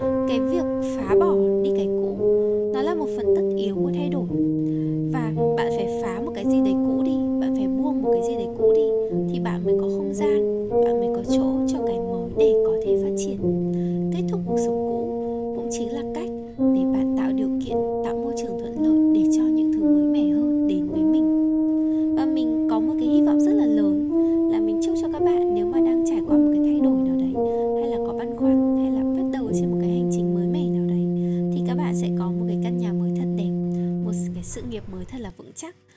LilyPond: \new Staff \with { instrumentName = "tuba" } { \time 4/4 \tempo 4 = 56 c'4 g4 gis4 g8 f8 | dis4 ais4 c'4. ais8 | a8 f8 g8 gis8 ais8 c'8 ais8 a8 | g8 f4 ais2 c'8~ |
c'8 ais4 dis'4 d'4 dis'8~ | dis'4. d'4 e'4 f'8 | e'8 d'8 c'8 ais4 c'4 f8~ | f1 | }